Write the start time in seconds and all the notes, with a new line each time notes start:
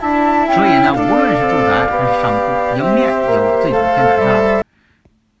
0.00 D4 E4 E5 A5
0.47 C#4 G5
0.92 D4 A4 D5 F5
1.40 C4
1.88 B3 G4
2.77 C4 C5 E5
3.26 A#3
3.69 A3 A4 F5
4.16 G3 E5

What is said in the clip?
所以呢，无论是住宅还是商铺，迎面有这种天斩煞的，